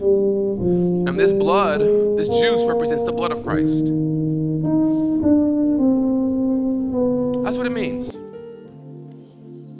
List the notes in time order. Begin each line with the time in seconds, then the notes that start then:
0.00 G3
0.59 F3
1.14 G3
1.73 G#3
2.28 A#3
3.48 D#3
4.63 D#4
5.22 D4
5.77 C4
6.92 B3